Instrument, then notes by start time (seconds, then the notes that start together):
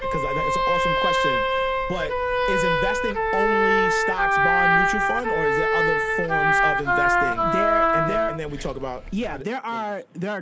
oboe
0.00 C5
2.09 B4
3.14 A4
4.16 G4
5.23 A4
6.28 G4
6.85 F4
7.35 E4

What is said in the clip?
Because it's an awesome question, but is investing only stocks, bond, mutual fund, or is there other forms of investing? There- and there- then and then we talk about Yeah, to- there are there are